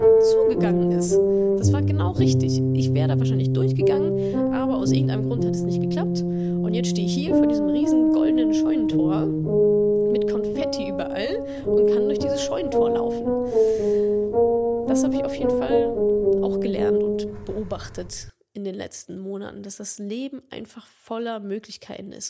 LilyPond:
\new Staff \with { instrumentName = "tuba" } { \time 4/4 \tempo 4 = 111 a4 f4 g4 g,4 | c2. g4 | c'4 c4 f2~ | f4. d'4 dis'4.~ |
dis'8 dis4 gis2 cis'8~ | cis'4. gis4 cis'4 ais8~ | ais8 b8 a8 gis4 ais4 c'8 | cis'8 b8 ais8 gis8 g4 gis4 | }